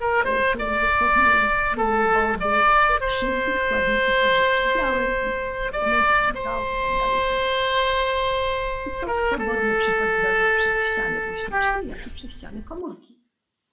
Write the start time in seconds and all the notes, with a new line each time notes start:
0.00 A#4
0.24 C5
0.58 D5
1.76 A4
2.40 D5
3.00 C5
5.72 D5
6.34 C5
9.06 A#4
9.38 A4
11.51 G4